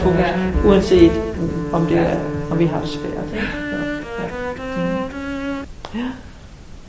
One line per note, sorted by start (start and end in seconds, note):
0.00 0.27 E3
0.27 0.53 F#3
0.53 0.80 D3
0.80 1.34 A3
1.37 3.50 D3
3.50 4.02 D4
4.02 4.29 A#3
4.29 4.56 B3
4.57 5.10 C4
5.11 5.64 C#4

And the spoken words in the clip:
fokus, ja. uanset om, det ja. er, om vi har det svært. Ja. Så, ja. Mm. ja.